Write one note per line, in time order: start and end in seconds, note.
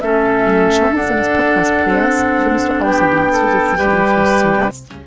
0.00 0.94 A3
0.00 0.95 C#4
0.00 2.84 A4
0.00 0.94 E5
0.94 1.88 D4
0.94 3.75 D4
0.94 2.82 F#5
1.88 2.82 C4
2.82 3.76 B3
2.82 3.31 G4
2.82 4.69 G5
3.31 3.78 A4
3.75 4.71 G3
3.75 4.69 G4
3.75 4.71 B4